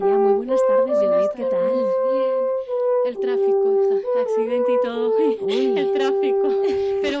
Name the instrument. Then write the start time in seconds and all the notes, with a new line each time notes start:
horn
0.00 G4
0.47 C5
0.88 D5
1.39 C5
2.67 B4
3.14 G4
4.03 B4
4.25 A4
4.46 B4
4.93 A4
5.37 G4